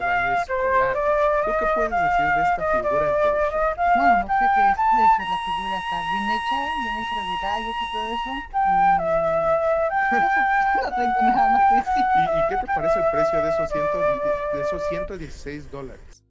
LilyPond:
\new Staff \with { instrumentName = "flute" } { \time 4/4 \tempo 4 = 127 f''4 c''4 d''4 dis''4 | f''4. dis''8 d''4. dis''8 | f''4 g''4 a''4 ais''4~ | ais''1~ |
ais''2 g''4 e''4~ | e''4 g''2 fis''4 | g''4 fis''4 e''8 fis''16 g''16 e''4~ | e''4 d''2. | }